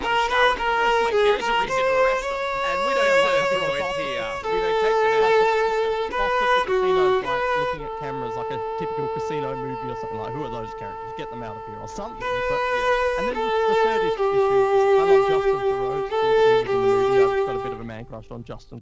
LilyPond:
\new Staff \with { instrumentName = "violin" } { \time 4/4 \tempo 4 = 108 ais'8 b'8 ais'4 gis'8 ais'8 c''4 | cis''1 | a'2. b'4 | fis'4 b'4 a'2~ |
a'1~ | a'2 b'2 | a'4. g'2~ g'8~ | g'4 a'4 g'2 | }